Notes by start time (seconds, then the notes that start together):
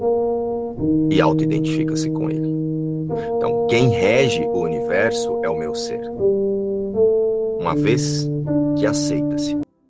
0.00 A#3
0.78 D#3
3.09 A#3
6.18 G3
6.93 A3
7.69 D3
8.46 D4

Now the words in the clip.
e auto-identifica-se com ele. Então, quem rege o universo é o meu ser. Uma vez que aceita-se